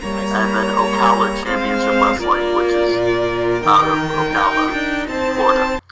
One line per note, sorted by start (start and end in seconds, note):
0.00 1.44 G3
0.00 1.46 A#3
0.00 1.44 C#5
0.00 1.45 A#5
1.44 2.16 G#3
1.44 2.19 C4
1.44 2.16 C5
1.44 2.18 F5
2.17 2.89 A#3
2.17 3.61 F4
2.17 5.07 A#4
2.17 3.62 D5
2.91 3.63 A#2
3.61 4.33 D#3
3.61 5.78 D#4
3.61 5.06 G5
4.33 4.69 D#4
4.71 5.07 D4
5.07 5.79 C4
5.07 5.79 C5
5.07 5.79 A5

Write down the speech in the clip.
Nice. and then Ocala Championship Wrestling, which is out of Ocala, mm-hmm. Florida.